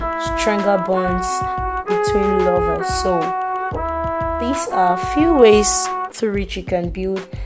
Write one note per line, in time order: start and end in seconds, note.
0.00 0.92 E4
0.95 1.85 F#4
1.85 2.79 G#4
2.79 3.73 F#4
3.75 4.69 E4
4.70 6.11 F#4